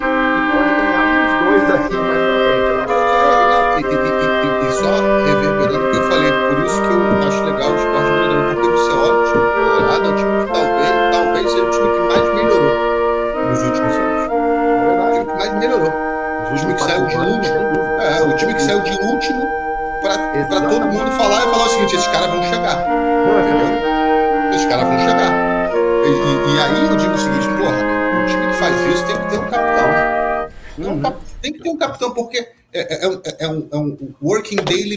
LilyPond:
<<
  \new Staff \with { instrumentName = "flute" } { \time 4/4 \tempo 4 = 63 c''2 dis''4 f''4 | dis''4 d''4 dis''2~ | dis''4 d''4. dis''8 f''4 | d''2 dis''4 f''4 |
g''1~ | g''2. f''4~ | f''4 g''4 f''8 dis''8 cis''4 | dis''8 cis''8 c''4 cis''4 dis''4 | }
  \new Staff \with { instrumentName = "oboe" } { \time 4/4 g'2 c''4 d''4 | c''4 b'4 c''4 ais'4 | c''4 ais'2 c''4 | ais'2~ ais'8 a'8 ais'4~ |
ais'1~ | ais'2 c''2 | ais'2 a'4 ais'4~ | ais'4 gis'2 g'4 | }
  \new Staff \with { instrumentName = "clarinet" } { \time 4/4 dis'2 g'4 gis'4 | g'1 | f'2 g'4 f'4~ | f'2 dis'4 d'4 |
dis'1~ | dis'1 | d'4 dis'8 d'8 c'4 f'4 | dis'2 f'8 gis8 ais4 | }
  \new Staff \with { instrumentName = "bassoon" } { \time 4/4 c'8 d'8 dis'8 d'8 c'4 b4 | c'4 g4 c'4 g4 | a4 ais4 a8 g8 a4 | ais2 c'4 ais4 |
dis'2 dis2~ | dis4 dis'8 d'8 c'8 ais8 gis8 f8 | ais4 dis4 f4 ais8 gis8 | g4 gis8 fis8 f4 dis4 | }
>>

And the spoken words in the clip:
e pode ganhar uns dois aí mais para frente, eu acho. É, não, e, e, e, e, só reverberando o que eu falei, por isso que eu acho legal o esporte americano, porque você olha o time do Colorado, é o time que talvez, talvez seja o time que mais melhorou nos últimos anos. É verdade. O time que mais melhorou. Nos últimos o time que saiu de anos, último. É, o time que saiu de último para todo mundo falar e falar o seguinte: esses caras vão chegar. Entendeu? esses caras vão chegar. E, e, aí eu digo o seguinte: porra, meu irmão, o time que faz isso tem que ter um capitão. Uhum. Um. Tem que ter um capitão, porque é, é, é, é, um, é um working daily